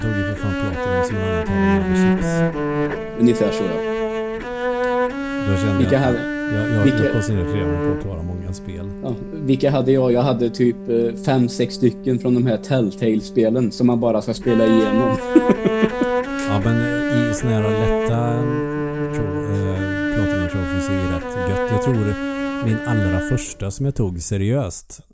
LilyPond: \new Staff \with { instrumentName = "cello" } { \time 4/4 \tempo 4 = 82 d'8 cis'8 b8 a8 g8 fis8 e8 d8 | a2 b4 cis'4 | d'2 d4 g4~ | g1~ |
g2.~ g8. c'16~ | c'8. b8 a8 b8 cis'8 d'4 a16~ | a8. d2~ d16 d'4 | cis'4 b4 cis'4 d'4 | }